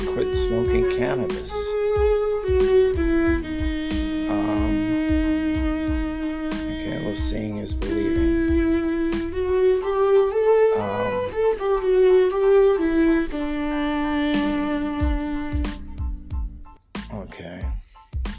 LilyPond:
\new Staff \with { instrumentName = "viola" } { \time 4/4 \tempo 4 = 122 fis'2. gis'4~ | gis'4 fis'4 e'4 dis'4~ | dis'1~ | dis'1 |
e'2. fis'4 | g'4 a'4 b'4 a'8 g'8 | fis'4 g'4 e'4 d'4~ | d'1 | }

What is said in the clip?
quit smoking cannabis. Um, okay, well, seeing is believing. Um, okay.